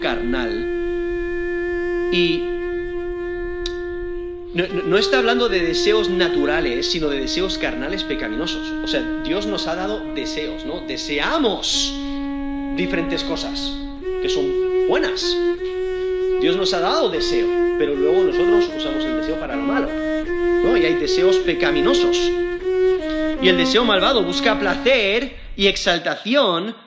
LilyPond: \new Staff \with { instrumentName = "viola" } { \time 4/4 \tempo 4 = 77 f'1~ | f'2 g'4 f'4~ | f'4 dis'2.~ | dis'2. cis'4~ |
cis'2 fis'4. f'8 | fis'2 f'4 fis'8 f'8 | dis'4 cis'8 dis'8 f'4 fis'8 f'8~ | f'4 fis'8 dis'8 c'8 cis'16 dis'16 cis'4 | }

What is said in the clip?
carnal. Y no, no, está hablando de deseos naturales, sino de deseos carnales pecaminosos. O sea, Dios nos ha dado deseos, ¿no? Deseamos diferentes cosas que son buenas. Dios nos ha dado deseo, pero luego nosotros usamos el deseo para lo malo, ¿no? Y hay deseos pecaminosos. Y el deseo malvado busca placer y exaltación